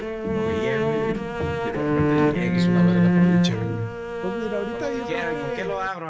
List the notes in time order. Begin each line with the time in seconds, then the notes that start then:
0.00 A3
1.15 A#3
1.75 D3
2.34 F3
3.53 A#3